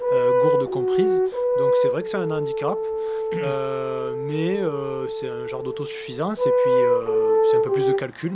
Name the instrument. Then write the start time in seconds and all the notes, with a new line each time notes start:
horn
0.00 B4
0.66 F#4
1.32 B4
1.97 A4
6.37 B4
7.05 A4
7.67 G4